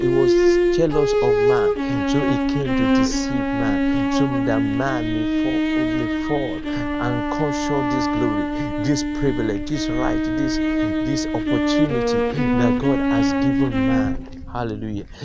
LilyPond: \new Staff \with { instrumentName = "viola" } { \time 4/4 \tempo 4 = 136 f'2 gis'2 | cis'2 c'4 cis'4~ | cis'2. dis'4~ | dis'2. d'4~ |
d'1~ | d'2 dis'2~ | dis'2 d'4 ais4 | b4 cis'2 c'4 | }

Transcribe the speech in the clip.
He was jealous of man. So he came to deceive man. So that man may fall, may fall and come this glory, this privilege, this right, this this opportunity that God has given man. Hallelujah.